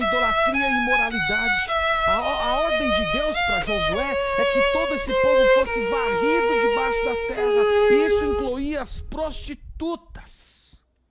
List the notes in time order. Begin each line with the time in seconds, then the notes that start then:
0.00 E5
0.53 G#5
1.10 F#5
1.68 E5
2.21 D#5
3.34 F5
3.66 D#5
3.93 C#5
5.08 C5
5.64 A#4
7.35 G#4